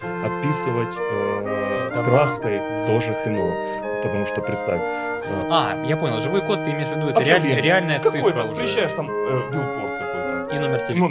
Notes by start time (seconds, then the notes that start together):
0.00 F3 F4 A4 C5
0.95 A#3 A#4 D5
1.43 C4 G4 C5 D#5
1.88 D4 F4 A#4 F5
2.39 D#4 G5
3.33 G3 A#5
3.81 G#3 C5 G#5
4.42 F5
4.72 A#3 D4
4.78 A#4
5.21 D#3 D#4 G5
8.56 G3 D#5
9.03 G#3 G#4 C5
9.51 C#4 F5
10.00 G#4 C#5
10.23 C4
10.47 A#3 A#4 G5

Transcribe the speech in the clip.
Описывать э, Дома. краской Мгм. тоже хреново. Потому что представь, э, А, я понял, живой код ты имеешь в виду, это реаль- реальная Какой-то, цифра уже. Приезжаешь, там э, билборд какой-то, И номер телефона.